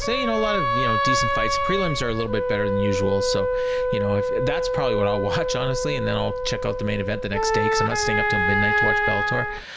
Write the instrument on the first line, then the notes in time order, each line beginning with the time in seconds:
oboe
0.00 C#5
2.26 B4
7.32 A4
7.89 G#4